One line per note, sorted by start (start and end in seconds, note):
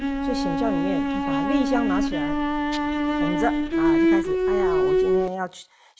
0.00 2.11 C#4
2.11 3.69 D4
3.71 4.24 E4
4.24 5.28 F#4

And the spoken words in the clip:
所以显教里面就把立香拿起来捧着啊，就开始，哎呀，我今天要去